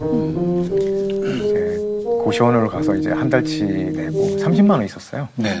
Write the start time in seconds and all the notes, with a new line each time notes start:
0.00 D#3
0.34 F3
0.69 G3
1.38 G#3
2.04 A#3
2.75 D#3
4.12 G3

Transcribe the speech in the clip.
음. 이제 고시원으로 가서 이제 한 달치 내고 30만 원 있었어요.